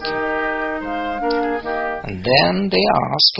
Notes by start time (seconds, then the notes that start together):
0.00 D#3 D#4 G4 D#5
0.80 G#3 C5 F5
1.17 A#3 D4 A#4
1.41 G#4
1.61 D#3 A#3 G4 D#5